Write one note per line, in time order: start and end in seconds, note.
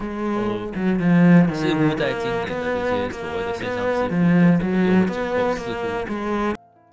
0.00 0.73 G#3
0.75 0.99 F#3
0.99 1.48 F3
1.48 1.97 D#3
1.97 2.47 A#3
2.48 3.10 B3
3.11 3.60 A#3
3.62 4.10 B3
4.10 4.59 F3
4.61 5.07 F#3
5.07 5.56 B3
5.56 6.06 A#3
6.08 6.55 G#3